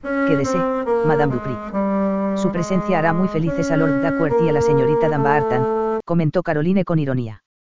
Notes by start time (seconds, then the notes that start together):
0.03 C#4
0.43 C4
0.85 A#3
1.29 G#3
1.71 G3
2.54 G#3
3.45 C#4
4.28 A#3
5.15 A3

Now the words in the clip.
quédese, Madame Dupri. Su presencia hará muy felices a Lord Duckworth y a la señorita Dunbarton, comentó Caroline con ironía.